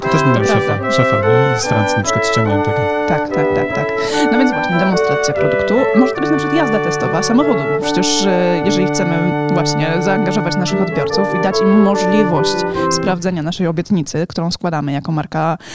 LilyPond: <<
  \new Staff \with { instrumentName = "trumpet" } { \time 4/4 \tempo 4 = 146 c''4 d''4 e''4 fis''4 | g''4 e''4 fis''2 | e''2 fis''4 g''4 | fis''4 e''2 d''4~ |
d''2 e''4 fis''4~ | fis''1~ | fis''2 e''4 d''4 | cis''4 d''4 b'4 c''4 | }
  \new Staff \with { instrumentName = "horn" } { \time 4/4 g'2 c''2 | b'4 a'2. | g'4 a'2 b'8 cis''8 | d''2 cis''4 a'4~ |
a'1~ | a'1~ | a'2 ais'8 a'4 g'8 | a'2 g'2 | }
  \new Staff \with { instrumentName = "trombone" } { \time 4/4 e'4 g'2 a'4 | d'4 e'4 d'2 | b4 e'4 d'4. e'8 | fis'4 b'4 a'8 g'8 fis'4~ |
fis'2 cis'4 d'4~ | d'1~ | d'2~ d'8 cis'8 d'4 | e'4 d'2 c'4 | }
  \new Staff \with { instrumentName = "tuba" } { \time 4/4 c'4 b4 c'4 a4 | b4 cis'4 d'2~ | d'4 cis'4 d'4 b4 | a4 g4 a4 d4~ |
d4 fis4 a4 d'4~ | d'4 d2.~ | d2 g8 a8 ais4 | a8 g8 fis8 d8 g8 f8 e4 | }
>>